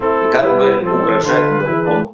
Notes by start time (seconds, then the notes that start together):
0.00 A3 C4 E4 A4
0.42 G3 B3 E4
0.81 F3 C4 A4
1.01 E3
1.22 D3 F4 B4
1.65 E3 E4 G#4
1.84 D4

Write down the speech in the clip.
и как бы угрожает, он говорит, он